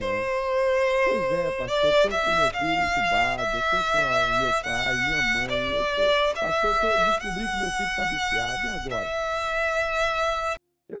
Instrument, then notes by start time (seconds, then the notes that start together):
violin
0.00 C5
1.67 D5
2.10 E5
2.53 F5
3.37 E5
4.62 F#5
5.49 D5
6.35 E5
7.20 F#5
8.90 E5